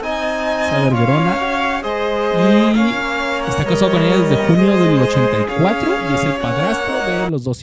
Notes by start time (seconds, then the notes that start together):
0.00 C4 D#4 D#5 G#5
0.90 C#4 F4 C#5 F5
1.39 F#4
1.82 G#3 G#4 C5 D#5
2.73 A#3 C#4 C#5 F5
3.43 F#5
3.64 G3 A#4 D#5
4.56 G#3 G#4 C5
5.47 C#4 C#5 F5
6.38 A#3 C#4 F#5
6.86 D#4